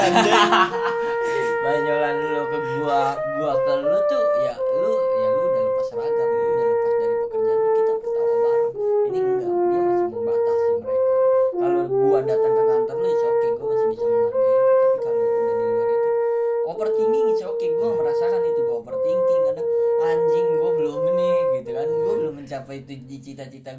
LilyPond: \new Staff \with { instrumentName = "horn" } { \time 4/4 \tempo 4 = 86 f'4 ais'2.~ | ais'8 dis''8 c''8 d''4 c''4.~ | c''8 ais'2 a'4 ais'8~ | ais'8 gis'8 fis'8 f'4 ais'4 c''8~ |
c''8 f'8 g'8 a'4 ais'4 a'8 | ais'8 c''4 ais'2~ ais'8 | a'4 ais'2 c''4 | ais'2 c''4 ais'4 | }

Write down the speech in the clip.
anjing. Banyolan lu ke gua gua ke lu tuh ya lu ya lu udah lepas seragam lu Iya. udah lepas dari pekerjaan lu kita ketawa bareng. Ini enggak dia masih membatasi mereka. Kalau gua datang ke kantor lu oke gua masih bisa menghargai itu. Tapi kalau udah di luar itu overthinking is oke Iya. gua merasakan itu gua overthinking kadang anjing gua belum nih gitu kan Iya. gua belum mencapai itu di cita-cita